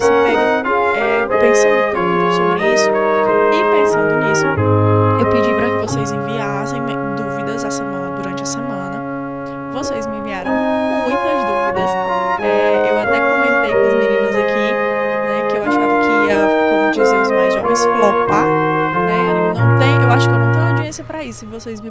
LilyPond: <<
  \new Staff \with { instrumentName = "trumpet" } { \time 4/4 \tempo 4 = 92 fis''4 f''4 dis''4 cis''4 | dis''8 cis''8 c''4 ais'4 gis'4 | dis''4 f''2.~ | f''1 |
gis''2 ais''4 gis''8 fis''8 | f''4 dis''2. | f''4 g''4 f''8 dis''8 cis''4 | c''2 ais'2 | }
  \new Staff \with { instrumentName = "horn" } { \time 4/4 ais'4 gis'8 ais'8 c''4 gis'4 | ais'4. gis'4 g'8 dis'4 | gis'1~ | gis'1~ |
gis'4 cis''2 c''4 | cis''2 c''2 | ais'2 c''4 ais'4~ | ais'4 a'4 f'2 | }
  \new Staff \with { instrumentName = "trombone" } { \time 4/4 cis'8 dis'8 f'8 g'8 gis'4 f'4 | dis'2~ dis'8. cis'16 c'4~ | c'4 cis'2.~ | cis'1 |
dis'4 f'4 fis'8 f'8 dis'4 | cis'4 ais'4 gis'2 | f'4 dis'4 c'4 f'4 | fis'4 f'8 dis'8 cis'2 | }
  \new Staff \with { instrumentName = "tuba" } { \time 4/4 ais8 c'8 cis'4 gis4 f4 | g4 gis4 dis4 gis,4 | gis4 cis2.~ | cis2. cis'4 |
c'4 cis'4 fis4 gis4 | ais4 g4 gis2 | d'4 dis'4 a4 ais4 | dis4 f4 ais,2 | }
>>